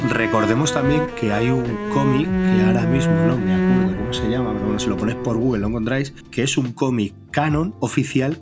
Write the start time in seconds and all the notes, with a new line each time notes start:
0.00 E4
0.56 B3
1.08 A#3
1.70 G#3
2.22 F#3
2.80 E3
3.37 F#3
3.93 B2